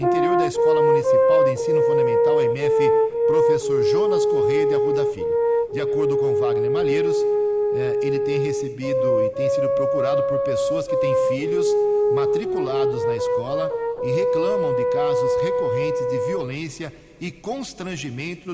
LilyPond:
\new Staff \with { instrumentName = "horn" } { \time 4/4 \tempo 4 = 116 f'4 ais'4 c''4 ais'4~ | ais'4 a'4 ais'4 gis'4~ | gis'2 ais'4 gis'4~ | gis'1~ |
gis'4 c''4 cis''2~ | cis''4 c''4 gis'2 | fis'8 gis'8 ais'8 b'8 cis''8 ais'8 b'4~ | b'1 | }